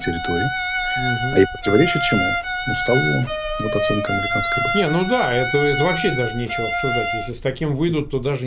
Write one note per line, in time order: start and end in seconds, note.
0.00 1.62 F#5
1.62 2.43 F5
2.43 3.24 F#5
3.26 4.07 D#5
4.07 4.84 F5
4.84 6.46 F#5
6.48 7.29 F5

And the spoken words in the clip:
территорий. Угу. А и противоречит чему? Уставу. Вот оценка американская была. Не, ну да, это, это вообще даже нечего обсуждать. Если с таким выйдут, то даже